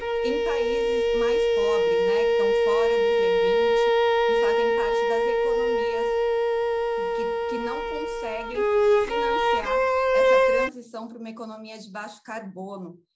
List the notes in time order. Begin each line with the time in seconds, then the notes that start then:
0.00 A#4
8.54 G#4
9.09 A#4
9.65 C5